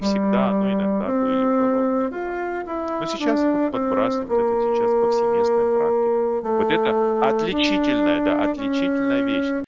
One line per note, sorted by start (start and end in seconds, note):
0.00 1.04 G3
1.04 2.10 C4
2.10 2.64 F4
2.66 3.19 E4
3.19 3.71 D4
3.71 4.25 C4
4.28 6.42 A#3
6.42 7.49 A3
7.50 8.56 D4
8.56 9.63 C#4